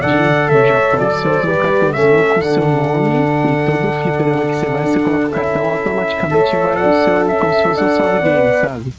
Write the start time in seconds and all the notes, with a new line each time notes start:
0.00 D3 A4 D5 F#5
0.47 A3 C#5 E5
0.98 F#3 D5
1.23 C5
1.45 G3 G4 B4
1.92 A3 C#4 A4 E5
2.40 D3 D4 F#5
4.83 D4
5.31 C#4 E4 E5
6.30 A3 A4 C#5
6.75 D5 F#5
6.82 D4
7.27 C#4 E5
7.75 D4 D5 F#5
8.00 C#4
8.21 B3 B4